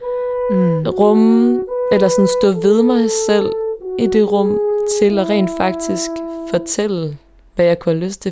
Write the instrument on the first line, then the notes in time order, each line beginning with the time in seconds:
horn
0.00 B4
0.84 F#4
1.67 B4
2.53 A4
3.80 F#4
4.22 G#4
5.07 E4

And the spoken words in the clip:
mm. rumme, eller sådan stå ved mig selv i det rum, til at rent faktisk fortælle, hvad jeg kunne have lyst til.